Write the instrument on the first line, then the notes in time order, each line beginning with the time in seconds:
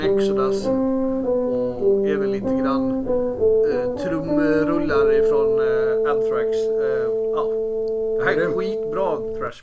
tuba
0.01 G3
0.63 C4
1.23 B3
1.79 G3
2.43 C4
3.06 B3
3.38 A3
3.70 B3
3.95 C#4
4.27 D4
4.88 A3